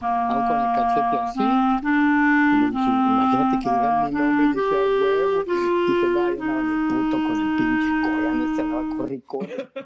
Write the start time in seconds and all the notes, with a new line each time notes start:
0.01 A#3
1.34 C4
1.82 D4
2.72 C4
3.62 A#3
4.11 D4
4.54 G4
5.45 F4
6.37 D#4